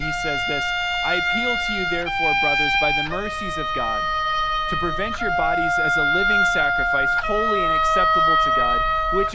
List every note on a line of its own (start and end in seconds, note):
0.00 2.05 F5
2.05 3.08 G5
3.10 5.17 D#5
5.18 7.22 F5
7.22 9.29 D#5